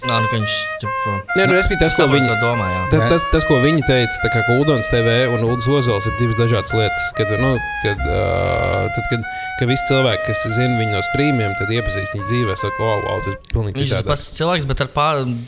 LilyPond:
\new Staff \with { instrumentName = "trumpet" } { \time 4/4 \tempo 4 = 143 c''4 dis''4 c''4 f''4 | fis''4 f''4 c''4 cis''4 | dis''4 fis''4 f''4 dis''4~ | dis''4 cis''2. |
f''4 dis''4 gis''4 f''4~ | f''2 fis''4 f''4 | dis''4 f''2. | dis''4 cis''4 c''2 | }